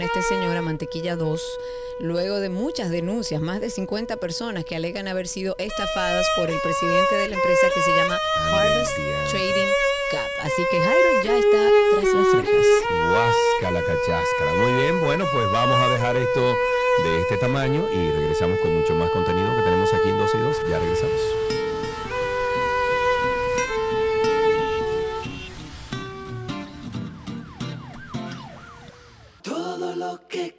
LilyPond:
\new Staff \with { instrumentName = "violin" } { \time 4/4 \tempo 4 = 76 ais'4 b'2.~ | b'2.~ b'16 dis''8.~ | dis''16 cis''4 c''8 cis''8 dis''4 cis''8.~ | cis''4~ cis''16 c''4 gis'4 fis'8 gis'16~ |
gis'16 ais'4 b'2 cis''8.~ | cis''16 b'2 a'4.~ a'16~ | a'1 | b'2 a'2 | }